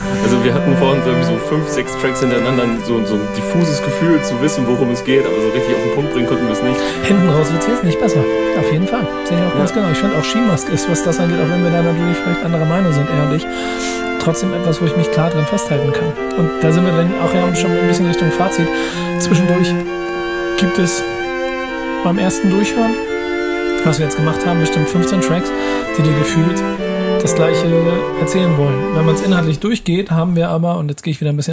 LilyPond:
<<
  \new Staff \with { instrumentName = "violin" } { \time 4/4 \tempo 4 = 65 d''2 e''4 d''4~ | d''4. c''4 d''4 e''8~ | e''8 c''4 d''4 e''4 g''8~ | g''4 f''8 e''4 f''4 d''8~ |
d''4. e''4 f''4 g''8~ | g''8 gis''4 g''2~ g''8 | a''4 f''4 g''4 e''4~ | e''4 d''8 c''8 b'8 c''8 b'4 | }
  \new Staff \with { instrumentName = "violin" } { \time 4/4 b'2 c''4 b'4~ | b'4. a'4 g'4.~ | g'8 a'4 g'2~ g'8~ | g'2~ g'8 f'4.~ |
f'8 ais'8 a'8 g'4 c''8 a'8 ais'8~ | ais'8 c''4 cis''4. c''8 ais'8 | a'2 g'2 | c''8 b'8 a'8 g'8 fis'4 g'4 | }
  \new Staff \with { instrumentName = "viola" } { \time 4/4 g'1~ | g'4. e'8 f'8 e'8 d'8 c'8 | d'8 e'4 d'4 c'4 d'8 | c'8 d'4 c'2 ais8 |
a8 ais4 c'4. f'4 | e'8 f'2. e'8~ | e'4 f'4 d'4 c'8 d'8 | e'4 a4 d'2 | }
  \new Staff \with { instrumentName = "cello" } { \time 4/4 g8 f8 e8 d8 c4 g4~ | g4. a4 b4 c'8 | b8 a4 b4 c'4 b8~ | b4. c'4 a4 ais8~ |
ais2 c'8 a8 f8 c'8~ | c'8 f4 ais4. c'4 | cis'4 d'4 b4 c'8 b8 | a8 g8 fis8 e8 d4 g4 | }
>>